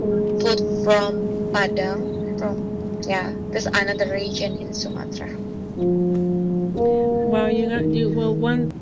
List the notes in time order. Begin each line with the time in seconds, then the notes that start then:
0.00 G#3
5.77 F3
6.76 A#3
7.76 D#3